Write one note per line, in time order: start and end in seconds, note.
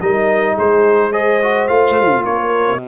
0.00 0.57 G3
0.00 1.12 D#4
0.00 0.53 A#4
0.00 0.56 D#5
0.53 1.68 G#3
0.53 1.09 G#4
0.53 1.12 C5
1.11 1.40 G#4
1.11 2.23 C5
1.11 1.67 D#5
1.42 1.68 F#4
1.67 2.23 A3
1.67 2.79 F4
1.67 2.23 F5
2.23 2.79 A#3
2.23 2.79 A#4
2.23 2.79 C#5